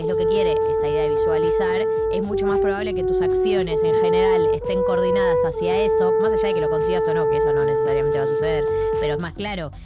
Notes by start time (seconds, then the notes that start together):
0.00 A4
2.29 G4
2.77 F#4
3.67 A4
4.61 B4
5.53 A4